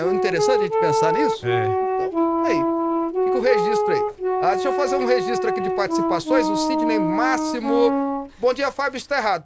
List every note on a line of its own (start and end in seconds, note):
0.00 0.33 F#4
0.33 0.67 G#4
0.67 1.36 A4
1.40 2.09 F#4
2.09 3.11 E4
3.11 3.41 F#4
3.41 4.10 G#4
4.17 5.85 F#4
5.85 6.20 E4
6.22 7.58 D#4
7.58 8.27 C#4